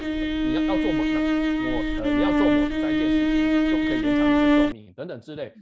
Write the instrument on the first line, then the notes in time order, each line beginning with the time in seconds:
viola
0.00 D#4
2.03 D4
2.70 D#4
4.03 D4